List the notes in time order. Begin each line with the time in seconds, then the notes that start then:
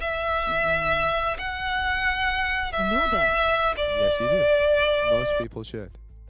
0.00 E5
1.38 F#5
2.72 E5
3.76 D5